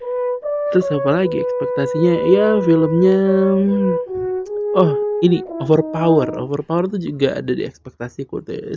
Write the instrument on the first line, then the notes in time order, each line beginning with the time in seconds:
horn
0.00 B4
0.42 D5
0.79 C#5
1.22 B4
3.24 C#5
3.67 B4
4.06 F#4
4.45 G#4
5.26 F#4
5.49 E4
5.68 D#4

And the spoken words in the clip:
terus apa lagi ekspektasinya? Ya filmnya oh ini overpower. Overpower tuh juga ada di ekspektasiku tuh.